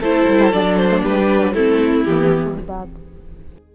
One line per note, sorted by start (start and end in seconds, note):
0.00 0.26 A3
0.00 0.53 E4
0.00 1.02 A4
0.00 0.52 C5
0.27 0.52 G3
0.52 1.02 F#3
0.52 1.54 D4
0.52 0.76 D5
0.76 1.01 C5
1.02 1.53 G3
1.02 1.53 G4
1.02 1.53 B4
1.53 2.03 A3
1.53 2.05 C4
1.53 2.55 E4
1.53 2.04 A4
2.04 2.57 E3
2.04 2.58 B3
2.04 2.55 G4